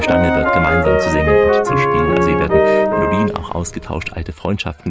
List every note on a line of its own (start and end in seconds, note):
0.00 0.43 C4
0.00 0.41 D#4
0.00 0.64 D#5
0.00 0.44 F#5
0.43 0.84 C#4
0.43 0.65 F4
0.43 0.84 F5
0.64 0.83 G#4
0.64 1.15 C#5
0.83 1.24 F#3
0.83 1.03 A#4
0.83 1.65 D#5
1.04 1.25 D#4
1.15 1.25 A#4
1.24 1.65 G#3
1.24 1.46 G#4
1.24 1.67 C5
1.48 1.65 F#4
1.65 2.06 C#3
1.65 2.06 F4
1.65 2.48 G#4
1.65 2.48 C#5
2.06 2.47 F3
2.06 2.48 C#4
2.48 2.89 G3
2.48 3.30 D#4
2.48 2.88 A#4
2.48 2.89 D#5
2.88 3.32 G#3
2.88 3.28 G#4
2.88 3.32 C5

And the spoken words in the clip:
Stangelwirt gemeinsam zu singen und zu spielen. Also hier werden Melodien auch ausgetauscht, alte Freundschaften